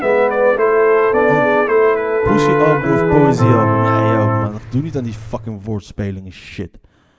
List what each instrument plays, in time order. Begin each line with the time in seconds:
0.00 tuba G#3, trombone B3, horn B4, trumpet E5
0.29 trumpet D5
0.55 tuba A3, trombone E4, horn A4, trumpet C5
1.12 tuba B3, trombone D4, trumpet D5
1.42 horn G#4
1.66 tuba A3, trombone E4, horn A4, trumpet C5
1.95 trumpet B4
2.25 tuba D3, trombone F4
2.82 tuba E3, trombone E4, horn G#4
3.08 trombone D4
3.38 tuba A2, trombone C4, horn E4, trumpet A4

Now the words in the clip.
Een Pussy album of poëzie album. Ja, yo, man. Doe niet aan die fucking woordspelingen shit.